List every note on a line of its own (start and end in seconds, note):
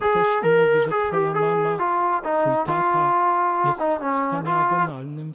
0.00 0.43 G#4
0.43 0.87 A#4
0.90 1.12 G#4
1.12 1.34 G4
1.35 1.78 G#4
1.78 2.23 F4
2.24 2.67 D#4
2.67 3.78 F4
3.78 4.00 D#4
4.00 4.44 C#4
4.45 4.89 F4